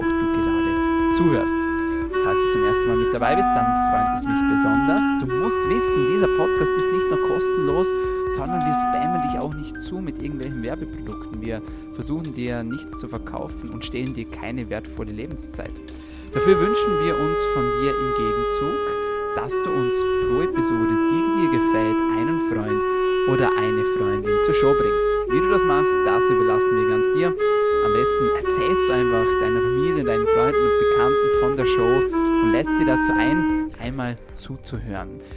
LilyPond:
\new Staff \with { instrumentName = "clarinet" } { \time 4/4 \tempo 4 = 57 e'2 fis'4 b4 | cis'4 fis'2. | b4 dis'2.~ | dis'2.~ dis'8 gis'8~ |
gis'2~ gis'8 fis'4 e'8~ | e'4. fis'4. gis'4 | fis'2 gis'4 fis'4~ | fis'8 gis'16 a'16 gis'4 fis'8 e'8 dis'4 | }